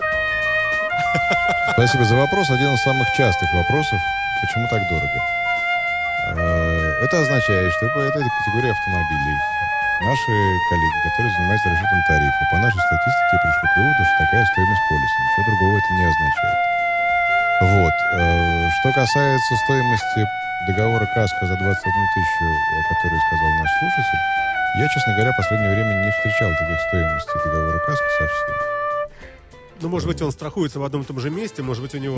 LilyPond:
\new Staff \with { instrumentName = "trumpet" } { \time 4/4 \tempo 4 = 66 dis''4 f''4 g''2~ | g''4 f''2 dis''4~ | dis''4 gis''2 ais''4 | gis''4 g''4 f''4 g''4 |
a''2 f''2 | g''4 a''4 fis''2 | a''2 g''4 fis''4 | e''2 d''2 | }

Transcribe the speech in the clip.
да. Спасибо за вопрос. Один из самых частых вопросов. Почему так дорого? Э, Это означает, что по этой категории автомобилей наши коллеги, которые занимаются расчетом тарифа, по нашей статистике пришли к выводу, что такая стоимость полиса. Ничего другого это не означает. Вот. Э, Что касается стоимости договора КАСКО за 21 тысячу, о которой сказал наш слушатель, я, честно говоря, в последнее время не встречал таких стоимостей договора КАСКО совсем. Ну, может быть, он страхуется в одном и том же месте, может быть, у него